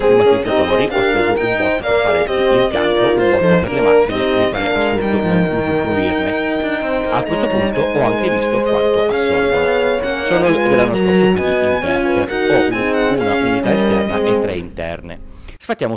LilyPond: <<
  \new Staff \with { instrumentName = "violin" } { \time 4/4 \tempo 4 = 132 gis'4 dis''4 f''4 g''4 | f''4 dis''4 d''4 c''4 | ais'4 dis''4 f''4 g''4~ | g''1 |
ais''4 gis''2 dis''4 | f''2 fis''4 gis''4 | ais''4 gis''2 fis''4 | gis''8 fis''8 f''4 dis''2 | }
  \new Staff \with { instrumentName = "horn" } { \time 4/4 gis'4 g'8 c''8 ais'4. c''8 | d''4 c''4 ais'4. a'8 | ais'4 g'4 ais'2~ | ais'2. c''4 |
cis''4 c''8 ais'8 c''2 | cis''2. b'4 | ais'4 dis''4 cis''8 b'8 ais'4 | gis'2 ais'4 gis'4 | }
  \new Staff \with { instrumentName = "horn" } { \time 4/4 c'8 cis'8 dis'8 gis'8 g'8 f'8 dis'4 | ais'8 gis'8 g'4 f'4. dis'8 | d'4 dis'4 d'4 dis'4~ | dis'1~ |
dis'2. gis'4~ | gis'2 cis'8 dis'8 f'4 | fis'2 f'4 fis'4 | dis'4 cis'2 c'4 | }
  \new Staff \with { instrumentName = "cello" } { \time 4/4 gis8 ais8 c'4 d'4 dis'4 | ais4 c'4 d'8 dis'8 f'8 f8 | ais4 c'4 ais8 gis8 g8 f8 | dis4 dis'4. d'8 c'8 ais8 |
gis8 g8 gis2. | cis'4 b4 ais4 gis4 | fis4 b4 cis'4 dis'4 | c'4 cis'4 g4 gis4 | }
>>